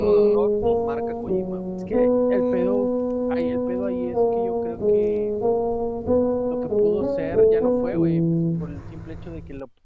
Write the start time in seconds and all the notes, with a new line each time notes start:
0.00 G#3
0.62 A#3
1.27 F#3
1.92 B3
4.14 A#3
4.80 G#3
5.41 A#3
6.06 B3
6.69 G#3
7.00 C#4
7.34 A3
7.61 B3
7.93 E3